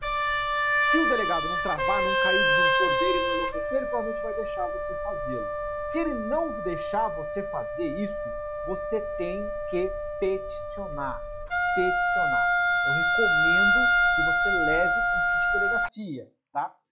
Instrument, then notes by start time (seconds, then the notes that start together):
oboe
0.02 D5
1.77 C5
3.51 D5
11.49 F5